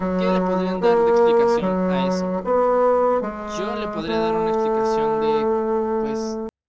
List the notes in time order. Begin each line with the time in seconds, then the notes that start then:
0.00 F#3
0.80 A#3
1.60 F#3
2.44 B3
3.21 G#3
4.07 A3